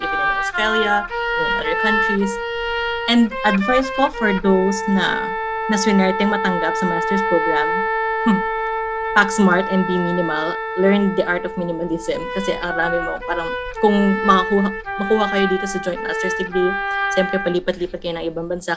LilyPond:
\new Staff \with { instrumentName = "oboe" } { \time 4/4 \tempo 4 = 109 g'4 f'4 ais'4 a'4 | ais'2 c''8 d''8 c''8 ais'8 | a'1~ | a'1~ |
a'1~ | a'2 b'4 fis'4 | b'4 a'2 g'4~ | g'4 a'4 g'2 | }